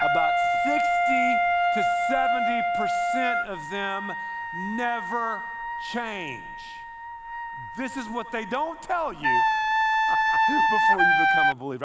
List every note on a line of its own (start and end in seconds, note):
0.00 3.46 F5
3.47 9.23 A#5
9.23 10.96 A5
10.97 11.52 G5